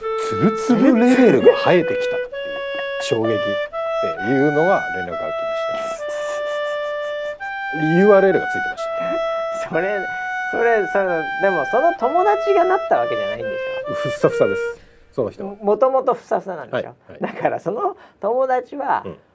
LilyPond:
\new Staff \with { instrumentName = "clarinet" } { \time 4/4 \tempo 4 = 130 a'2 b'4 cis''4 | b'4 cis''2 d''4 | e''4 fis''2 e''4~ | e''4 d''2. |
g''2 fis''4 e''4~ | e''4 fis''2. | g''2 e''2 | d''4 c''4 d''8. c''16 ais'4 | }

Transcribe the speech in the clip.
ツルツルレベルが生えてきたっていう衝撃っていうのが連絡が来ましたよ。URL がついてました。それそれそれでもその友達がなったわけじゃないんでしょ？ふっさふさです。その人は。もともとふさふさなんでしょ、はいはいだからその友達はうん